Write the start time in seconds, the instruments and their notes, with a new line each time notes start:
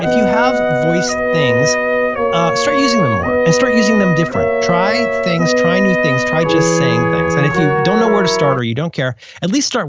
0.00 tuba B3, trombone F#4, horn D#5, trumpet F#5
1.08 horn B4, trumpet D#5
2.12 tuba A#3, horn C#5, trumpet C#5
3.22 tuba B3, horn B4, trumpet D#5
4.29 tuba A#3, horn C#5, trumpet E5
5.37 tuba B3, horn B4, trumpet D#5
6.42 tuba E3, trombone G#4, trumpet C#5
7.51 tuba F#3, trombone F#4, horn A#4
8.06 trombone E4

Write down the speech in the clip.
If you have voice things, uh, start using them more and start using them different. Try things, try new things, try just saying things. And if you don't know where to start or you don't care, at least start